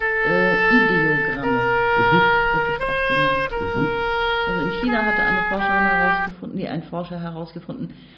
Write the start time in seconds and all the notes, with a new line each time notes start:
0.00 A4
1.42 A#4
2.79 C5
3.51 A#4
4.87 G#4
5.58 G4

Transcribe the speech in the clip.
Äh, Ideogramme Mhm. wird es auch genannt. Also in China hatte eine Forscherin herausgefunden, nee, ein Forscher herausgefunden,